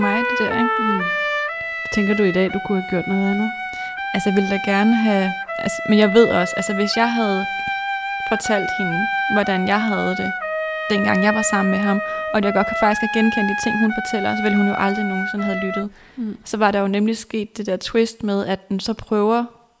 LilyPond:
\new Staff \with { instrumentName = "trumpet" } { \time 4/4 \tempo 4 = 121 b'4 a'4 d''4 e''4~ | e''4 fis''2. | g''2. e''4~ | e''2 g''2~ |
g''4 fis''4 g''4 fis''4~ | fis''4 dis''2.~ | dis''4 e''4 gis''2 | fis''2. e''4 | }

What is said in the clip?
mig, det der, ikke? Mm. Tænker du i dag, du kunne have gjort noget andet? Altså jeg ville da gerne have, altså, men jeg ved også, altså hvis jeg havde fortalt hende, hvordan jeg havde det, dengang jeg var sammen med ham, og jeg godt kan faktisk have genkendt de ting, hun fortæller, så ville hun jo aldrig nogensinde have lyttet. Mm. Så var der jo nemlig sket det der twist med, at den så prøver